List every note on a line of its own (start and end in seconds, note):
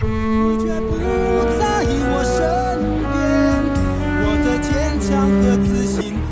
0.00 1.00 A3
1.01 1.97 A#3
1.97 2.97 B3
3.02 3.98 C#4
3.98 4.98 D4
4.98 5.98 G3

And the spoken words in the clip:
你却不在我身边，我的坚强和自信